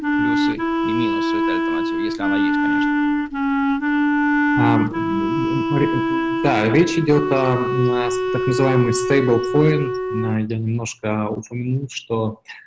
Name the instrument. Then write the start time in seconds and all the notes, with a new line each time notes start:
clarinet
0.00 D4
0.56 E4
2.18 D4
3.31 C#4
3.79 D4
4.90 E4
7.10 F#4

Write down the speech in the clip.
плюсы и минусы этой альтернативы, если она есть, конечно? А, да, речь идет о так называемый stablecoin. Я немножко упомянул, что